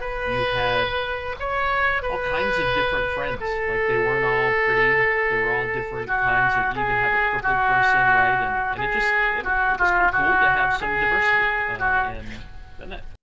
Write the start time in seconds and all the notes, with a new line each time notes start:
0.00 B4
1.39 C#5
2.02 B4
3.40 A4
6.07 F#4
6.75 G#4
7.42 F#4
8.76 G#4
9.44 F#4
9.78 F4
10.11 F#4
10.80 G#4
11.79 F#4